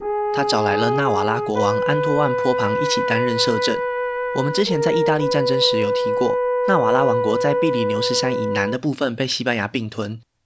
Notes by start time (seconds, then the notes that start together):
0.00 G#4
1.54 B4
4.66 A#4
5.18 B4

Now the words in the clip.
他找来了纳瓦拉国王安托万·坡旁一起担任摄政。我们之前在意大利战争时有提过，纳瓦拉王国在比利牛斯山以南的部分被西班牙并吞。